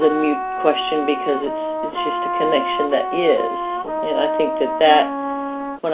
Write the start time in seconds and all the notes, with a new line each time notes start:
0.00 F#4
1.44 D#4
1.94 F4
2.89 F#4
3.37 F4
3.86 D#4
4.83 C#4